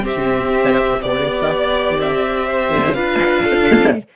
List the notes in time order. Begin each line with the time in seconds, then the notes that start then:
0.00 C4 G4
0.07 E5
1.01 B3 G4 D5
1.97 C4 E5
2.46 C5
2.93 D4 F4 B4 F5
3.43 A4